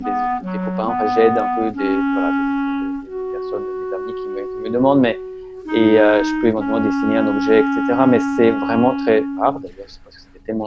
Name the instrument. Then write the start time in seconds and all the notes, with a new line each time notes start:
clarinet
0.00 B3
0.41 F#3
0.85 B3
1.73 C#4
3.03 F#4
5.65 D#4
6.57 C#4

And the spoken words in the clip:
des, des copains. Enfin, j'aide un peu des, voilà, des, personnes, des amis qui me, me demandent, mais et euh, je peux éventuellement dessiner un objet, etc. Mais c'est vraiment très rare d'ailleurs, parce que ça fait tellement